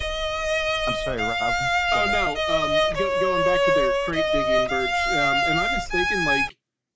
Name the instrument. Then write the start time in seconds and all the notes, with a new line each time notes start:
violin
0.00 D#5
1.18 F5
2.35 D#5
2.94 C#5
4.13 D#5
4.68 F5
5.90 G#5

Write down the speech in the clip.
I'm sorry, Rob. Go Oh ahead. no! Um, go, going back to their crate digging, Birch. Um, am I mistaken? Like,